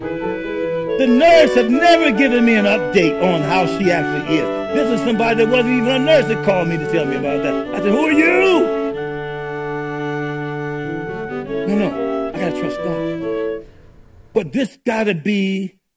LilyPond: <<
  \new Staff \with { instrumentName = "clarinet" } { \time 4/4 \tempo 4 = 141 b'2 cis''4 d''4 | e''4 fis''2 e''4~ | e''4 fis''4 e''2 | fis''1~ |
fis''4 e''4 d''4 e''4~ | e''4 fis''2.~ | fis''2. cis''8 d''8 | e''4 d''2 cis''4 | }
  \new Staff \with { instrumentName = "horn" } { \time 4/4 gis'8 a'8 b'4. cis''8 b'4 | a'2 b'4 a'4 | g'4 fis'4 b'4 a'4~ | a'1~ |
a'4. g'8 fis'4 b'4 | a'1~ | a'2. e'8 fis'8 | g'4 fis'4 b'4 a'4 | }
  \new Staff \with { instrumentName = "viola" } { \time 4/4 e'2~ e'8 a'8 fis'4 | e'4 d'2 cis'4~ | cis'4 d'2 cis'4 | d'1 |
a8 b8 cis'4 d'2 | cis'4 d'2.~ | d'2 a8 b8 cis'4~ | cis'4 d'4 e'2 | }
  \new Staff \with { instrumentName = "tuba" } { \time 4/4 e8 fis8 gis8 e8 a4 b4 | cis'4 d'4 b4 a8 g8 | fis8 e8 d4 g4 a4 | d2.~ d8 e8 |
fis8 g8 a4 b8 a8 g4 | a4 d2.~ | d4. e8 fis8 g8 a4 | ais4 b4 e4 a4 | }
>>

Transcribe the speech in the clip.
The nurse have never given me an update on how she actually is. This is somebody that wasn't even a nurse that called me to tell me about that. I said, who are you? No, no, I got to trust God. But this got to be